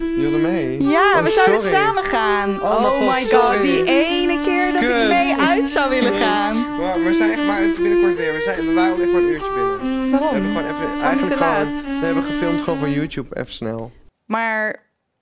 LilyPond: \new Staff \with { instrumentName = "viola" } { \time 4/4 \tempo 4 = 147 e'2 g'4 a'4 | g'2. b'4 | a'8 g'8 fis'8 e'8 d'2 | cis'2 d'2~ |
d'4 e'4 d'8 e'8 f'4 | ais'4 e'4 f'4 g'4 | c'4 d'2.~ | d'4 cis'4 d'4 cis'4 | }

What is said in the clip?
Je wilde mee? Ja, Oh, we zouden sorry. samen gaan. Oh, Oh, my god, sorry. die ene keer dat ik mee uit zou willen Nee. gaan. Maar we zijn echt maar, het is binnenkort weer. We, zijn, we waren ook echt maar een uurtje binnen. Waarom? We hebben gewoon even, Oh, eigenlijk te gewoon, laat. we hebben gefilmd gewoon voor YouTube even snel. Maar